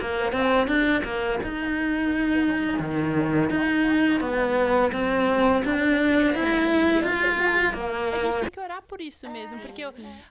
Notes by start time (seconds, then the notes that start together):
0.00 A#3
0.32 C4
0.67 D4
1.03 A#3
1.42 D#4
2.79 D#3
3.50 D#4
4.20 B3
4.92 C4
5.64 D4
6.34 E4
7.04 F4
7.73 A#3